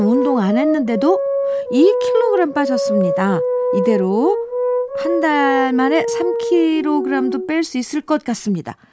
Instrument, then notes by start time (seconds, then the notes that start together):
horn
0.00 B4
0.41 D#5
0.84 C#5
1.65 B4
2.47 C#5
3.25 B4
4.09 A#4
4.47 B4
4.87 C#5
5.30 B4
5.69 A#4
6.71 F#4